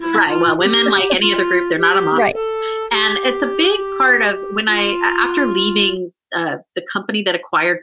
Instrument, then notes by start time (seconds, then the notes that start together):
clarinet
0.00 E4
0.27 F4
0.57 G4
1.19 F4
1.75 G4
2.32 A4
2.90 G4
4.67 F4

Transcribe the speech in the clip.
Right well women like any other group they're not a mom right. And it's a big part of when i after leaving uh, the company that acquired